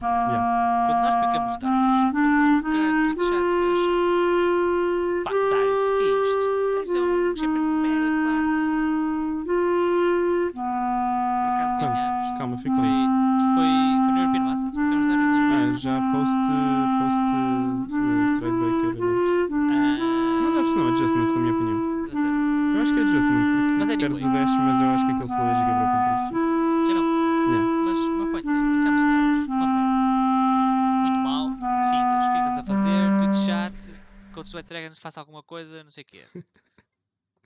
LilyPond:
\new Staff \with { instrumentName = "clarinet" } { \time 4/4 \tempo 4 = 57 ais4. c'8 d'8 dis'8 f'4~ | f'4 g'4. f'8 dis'4~ | dis'4 f'4 b2 | c'2 d'4 c'4~ |
c'4 d'8 e'8 f'8 d'8 e'4~ | e'4 d'2 c'4 | b4 e'2 d'4 | c'2 b4 g4 | }